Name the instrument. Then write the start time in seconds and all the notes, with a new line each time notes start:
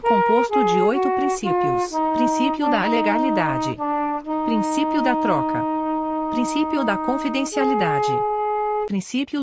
saxophone
0.02 A#4
0.48 G#4
0.91 F#4
1.41 F4
1.89 D#4
2.57 D4
2.80 D#4
3.75 D4
4.22 D#4
7.51 G#4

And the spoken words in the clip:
composto de oito princípios: princípio da legalidade, princípio da troca, princípio da confidencialidade, princípio